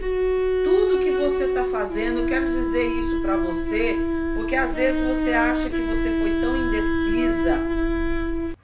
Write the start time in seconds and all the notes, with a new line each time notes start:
0.00 F#4
1.88 E4
4.73 D#4
5.71 E4